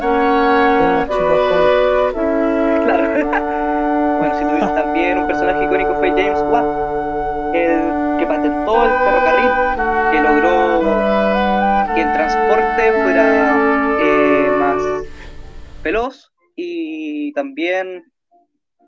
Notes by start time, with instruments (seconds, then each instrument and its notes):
0.00 bassoon A#3, clarinet C#4, oboe C#5, flute F#5
1.06 bassoon B3, clarinet F#4, oboe B4, flute D5
2.13 bassoon C#4, clarinet E4, oboe A4, flute E5
3.16 clarinet D4, bassoon D4, flute F#5
5.27 bassoon D3
7.65 bassoon D4
8.71 bassoon B3, oboe B4, flute G5
9.75 bassoon A3, oboe F#4, flute F#5
10.79 bassoon G3, oboe B4, flute E5
11.34 flute F#5
11.60 flute G5
11.86 bassoon A3, oboe A4, flute F#5
12.91 clarinet C#4, flute E5
13.45 flute D5
13.97 bassoon D3, clarinet F#4